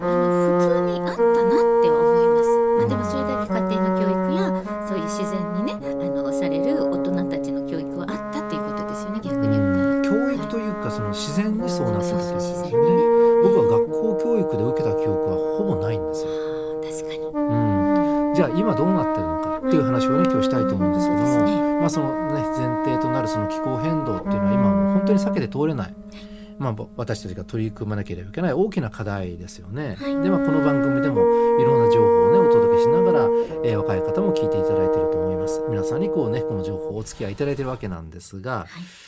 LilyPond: \new Staff \with { instrumentName = "bassoon" } { \time 4/4 \tempo 4 = 52 f4 ais4. gis8 fis4 | gis4 cis2 gis4 | cis'4 gis4 f4 ais4 | dis2. d'4 |
dis'4 c'4 d'4 dis'4~ | dis'4 g4 gis2~ | gis2 cis'4 ais4~ | ais4 dis2. | }